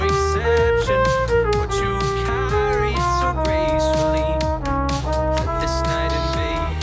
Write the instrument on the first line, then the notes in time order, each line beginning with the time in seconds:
trombone
0.00 G4
0.43 A#4
0.86 C5
1.28 A#4
1.44 G#4
1.68 G4
2.50 G#4
2.93 F4
3.35 D#4
4.61 C#4
5.05 D#4
5.45 E4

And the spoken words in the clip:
exception. But you carry it so gracefully. Let this night invade